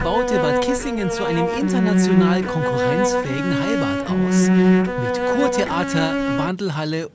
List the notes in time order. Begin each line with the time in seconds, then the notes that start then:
0.00 B3
0.81 A#3
1.61 F#3
2.45 B3
3.24 C#4
4.07 F#3
4.85 B3
5.68 C#4